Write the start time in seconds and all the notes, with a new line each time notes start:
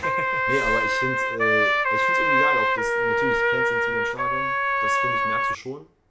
0.02 C5
1.39 D5
1.85 C5
2.77 A#4
4.17 C#5